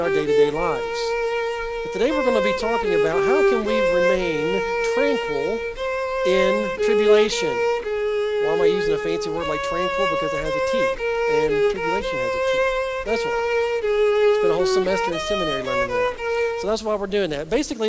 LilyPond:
\new Staff \with { instrumentName = "violin" } { \time 4/4 \tempo 4 = 115 g'8 a'8 ais'2. | c''4 ais'8 gis'8 g'4 c''4 | ais'2. c''4~ | c''4 gis'4 ais'4 gis'4~ |
gis'2 cis''2 | c''4 ais'4 gis'8 ais'8 c''4~ | c''4 ais'4. gis'4. | fis'8 ais'8 dis''4 cis''8 b'8 ais'4 | }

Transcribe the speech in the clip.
our day to day lives. But today we're going to be talking about how can we remain tranquil in tribulation. Why am I using a fancy word like tranquil? Because it has a T, and tribulation has a T. That's why. Spent a whole semester in seminary learning that. So that's why we're doing that. Basically,